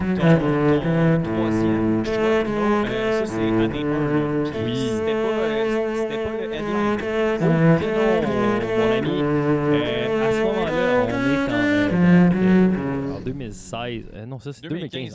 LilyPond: \new Staff \with { instrumentName = "cello" } { \time 4/4 \tempo 4 = 146 fis8 e8 d4 e4 a,4~ | a,4 a4 gis4 a4 | a,4 d2 a4~ | a1 |
gis4 a4 e4 a4 | gis4 a4 d2 | a2 b4 cis'4 | d'4 f4 fis4 cis4 | }